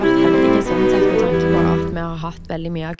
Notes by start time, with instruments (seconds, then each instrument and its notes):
0.00 cello C3, viola G3, violin E4
0.31 cello A2, violin C4
0.63 cello B2, viola F#3, violin B3 D#4
0.97 viola G3
1.11 viola A3
1.29 cello E2, viola G3, violin E4